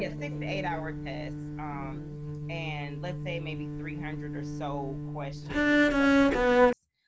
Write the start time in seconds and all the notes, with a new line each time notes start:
0.00 D3
5.53 D4
5.91 C#4
6.34 B3